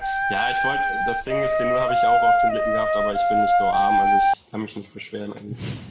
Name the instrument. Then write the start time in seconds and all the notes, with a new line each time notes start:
flute
0.00 G5
1.27 D#5
1.88 F5
2.49 D#5
3.12 F5
3.72 G5